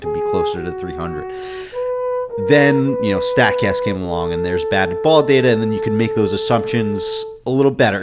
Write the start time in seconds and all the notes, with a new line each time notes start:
0.02 G#4
0.55 F#4
1.72 B4
2.30 A#4
2.84 B4
4.00 A4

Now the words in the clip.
to be closer to 300. Then you know Statcast came along and there's batted ball data, and then you can make those assumptions a little better.